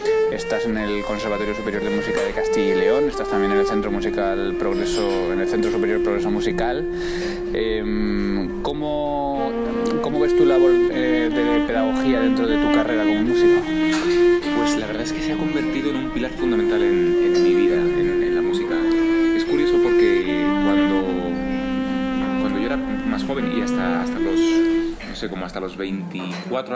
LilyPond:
\new Staff \with { instrumentName = "viola" } { \time 4/4 \tempo 4 = 77 a'8 ais'8 c''4~ c''16 ais'8. a'4 | g'4 f'2.~ | f'1 | ais4 f'4 dis'8 d'8 c'4 |
d'8 dis'8 f'8 dis'8 f'8 d'8 dis'4~ | dis'4 f'2. | e'4 f'4 d'4 c'4~ | c'2 b4 e'4 | }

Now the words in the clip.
estás en el Conservatorio Superior de Música de Castilla y León, estás también en el Centro Musical Progreso, en el Centro Superior Progreso Musical. Eh, ¿cómo, cómo ves tu labor eh, de pedagogía dentro de tu carrera como músico? Pues la verdad es que se ha convertido en un pilar fundamental en, mi vida, en, en la música. Es curioso porque cuando, cuando yo era más joven y hasta, hasta los, no sé, como hasta los 24